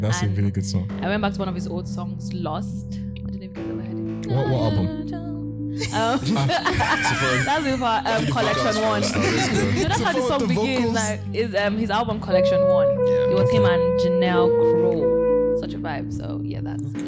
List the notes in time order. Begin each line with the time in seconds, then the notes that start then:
0.00 B4
12.29 C#5
12.96 B4
14.32 A#4
14.98 B4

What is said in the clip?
that's a really good song. I went back to one of his old songs, "Lost." I don't know if you guys ever heard it. What- what album? Um, that's with our um, collection one. first, now. So that's how the The song the begins. Like, is um his album collection one. Yeah. It was him and Janelle Crow. Such a vibe. So yeah, that's.